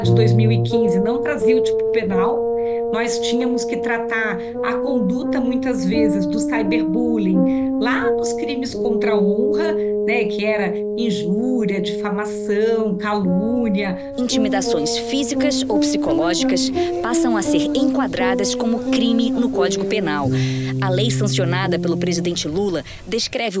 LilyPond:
\new Staff \with { instrumentName = "tuba" } { \time 4/4 \tempo 4 = 86 ais,4 ais4 a4 ais4~ | ais2~ ais8 b4 c'8~ | c'8 d'4 dis'4 c'4 ais8~ | ais8 gis2.~ gis8~ |
gis2. cis'4~ | cis'8 c'8 ais4 c'8 d'8 e'8 c'8 | f'8 e'8 d'8 c'8 b4 c'4 | g4 c2 f4 | }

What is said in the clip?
de 2015 não trazia o tipo penal, nós tínhamos que tratar a conduta, muitas vezes, do cyberbullying, lá nos crimes contra a honra, né, que era injúria, difamação, calúnia. Intimidações físicas ou psicológicas passam a ser enquadradas como crime no Código Penal. A lei sancionada pelo presidente Lula descreve